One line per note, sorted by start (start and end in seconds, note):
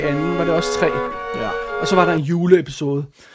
0.00 0.55 C#4
0.00 1.11 G#4
0.00 2.18 C#5
0.00 1.09 F5
0.55 1.10 B3
1.11 2.18 A#3
1.11 1.66 A#4
1.11 1.65 F#5
1.66 2.18 G#4
1.66 2.18 F5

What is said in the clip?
anden? Var det også tre? Ja. Og så var der en juleepisode.